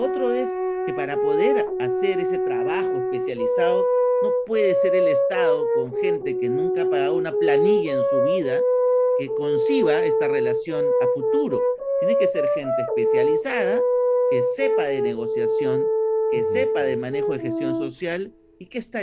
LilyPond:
\new Staff \with { instrumentName = "horn" } { \time 4/4 \tempo 4 = 107 fis'2 gis'4 fis'4~ | fis'2 b'2 | cis''4. b'8 ais'8 gis'8 fis'4~ | fis'4 gis'4 cis''4 b'4~ |
b'8 a'2~ a'8 b'4 | a'8 b'8 cis''4 d''8 e''8 a'4 | b'2 a'8 gis'8 a'4~ | a'2~ a'8 gis'8 e'4 | }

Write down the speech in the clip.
otro es que para poder hacer ese trabajo especializado, no puede ser el Estado con gente que nunca ha pagado una planilla en su vida que conciba esta relación a futuro. Tiene que ser gente especializada, que sepa de negociación, que sepa de manejo de gestión social y que está